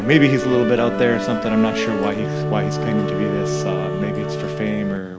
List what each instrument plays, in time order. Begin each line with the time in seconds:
0.00 double bass B3, cello D4, viola F#4, clarinet D5
0.40 double bass A3
0.72 double bass G3, viola B4, clarinet E5
1.42 double bass A3, cello C#4, viola A4
1.81 clarinet D5
2.14 double bass D3, cello A3, viola F#4